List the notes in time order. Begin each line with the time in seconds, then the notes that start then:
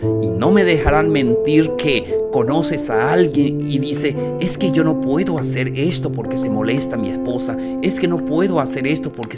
0.01 A2
0.42 A3
0.84 G#3
1.25 A3
1.64 B3
2.08 A3
2.46 D4
2.90 A3
3.33 D3
4.14 B3
4.58 C4
5.38 C3
6.23 C4